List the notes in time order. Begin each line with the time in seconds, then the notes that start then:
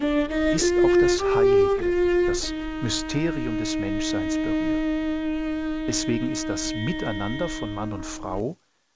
0.00 D4
0.29 D#4
0.59 F4
1.18 G4
1.79 F4
2.42 D#4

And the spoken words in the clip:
ist auch das Heilige, das Mysterium des Menschseins berührt. Deswegen ist das Miteinander von Mann und Frau